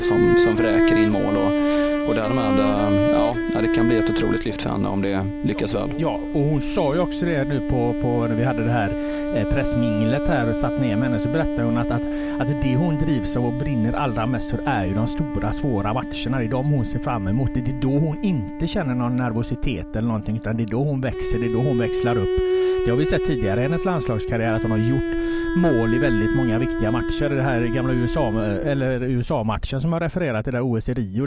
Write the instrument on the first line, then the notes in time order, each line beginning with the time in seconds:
viola
0.00 F4
0.55 E4
1.11 D4
2.22 C4
2.76 D4
3.34 E4
4.45 D4
21.11 F#4
24.41 E4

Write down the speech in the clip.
som, som vräker in mål och, och därmed, eh, ja, det kan bli ett otroligt lyft för henne om det lyckas väl. Ja, och hon sa ju också det nu på, på när vi hade det här eh, pressminglet här och satt ner med henne så berättade hon att, att alltså det hon drivs av och brinner allra mest för är ju de stora svåra matcherna. Det är de hon ser fram emot. Det är då hon inte känner någon nervositet eller någonting utan det är då hon växer. Det är då hon växlar upp. Det har vi sett tidigare i hennes landslagskarriär att hon har gjort mål i väldigt många viktiga matcher. Det här gamla USA eh, eller USA-matchen som jag refererat till, där OS i Rio.